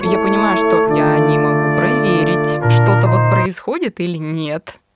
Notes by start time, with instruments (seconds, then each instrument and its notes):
0.00 trombone A3, tuba A3, horn E4, trumpet C#5
0.86 tuba D3, horn F4, trumpet D5
2.59 tuba A#2, trombone D4, trumpet A#4
3.05 trombone D#4, trumpet C5